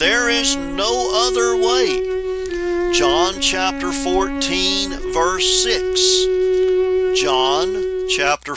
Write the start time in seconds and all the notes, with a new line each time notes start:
0.01 C#4
0.84 F#4
2.48 F4
3.33 C#4
4.99 F#4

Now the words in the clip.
there is no other way. John chapter 14, verse 6. John chapter